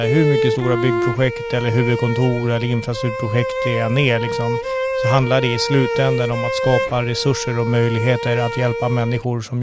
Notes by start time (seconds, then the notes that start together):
0.01 A4
0.60 F4
1.16 A#4
2.92 C5
4.06 A#4
4.63 C5
5.19 A#4
6.31 C5
6.92 A#4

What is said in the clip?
Hur mycket stora byggprojekt eller huvudkontor eller infrastrukturprojekt det än är, liksom, så handlar det i slutändan om att skapa resurser och möjligheter att hjälpa människor som